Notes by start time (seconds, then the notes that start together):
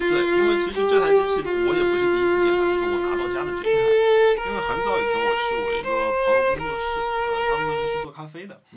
0.00 F4
0.75 G4
1.44 F4
3.64 A4
4.37 A#4
5.83 C5
6.59 A#4